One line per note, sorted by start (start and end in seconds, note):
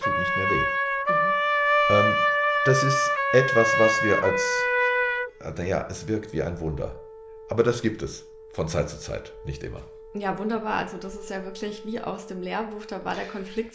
0.01 1.06 C#5
1.06 3.16 D5
3.16 4.21 C#5
4.22 5.26 B4
5.26 13.68 A4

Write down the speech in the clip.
tut nicht mehr weh. Mhm. Ähm, das ist etwas, was wir als, naja, es wirkt wie ein Wunder. Aber das gibt es von Zeit zu Zeit, nicht immer. Ja, wunderbar. Also das ist ja wirklich wie aus dem Lehrbuch. Da war der Konflikt